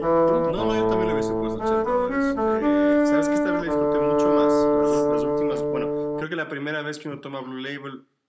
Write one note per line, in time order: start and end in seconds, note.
0.00 0.52 E3
0.55 1.58 A2
1.58 1.84 A3
1.84 2.08 B3
2.08 2.34 C#4
2.35 2.60 A3
2.60 3.63 D4
3.65 6.24 D3